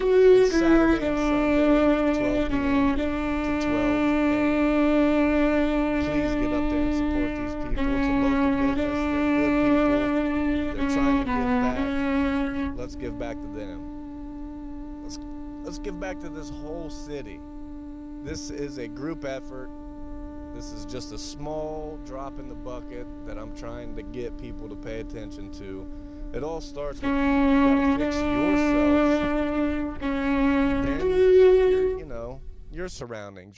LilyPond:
\new Staff \with { instrumentName = "viola" } { \time 4/4 \tempo 4 = 60 fis'8 e'8 d'4. cis'8 d'4~ | d'2.~ d'8. cis'16~ | cis'8. d'2 cis'8 b8 cis'16~ | cis'8. d'2.~ d'16~ |
d'1~ | d'1~ | d'2. cis'4 | d'2 cis'4 fis'4 | }